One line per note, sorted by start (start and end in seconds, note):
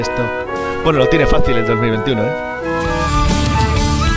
0.00 0.48 B3
0.00 0.46 D#4
0.00 1.43 F#4
0.00 0.46 B4
0.46 0.95 A#3
0.46 0.95 C#4
0.46 0.93 C#5
0.94 1.40 A3
0.94 1.66 B3
0.94 1.41 D#5
1.40 1.88 G#3
1.40 1.90 G#4
1.40 1.92 E5
1.66 2.12 E4
1.90 2.13 F#3
1.90 2.14 A4
1.90 2.64 F#5
2.12 2.61 B3
2.12 2.60 D#4
2.12 3.10 B4
2.61 3.08 E3
2.61 2.84 E4
2.61 3.10 G#5
2.86 3.09 D#4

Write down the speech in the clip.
esto. Bueno, lo tiene fácil el 2021, ¿eh?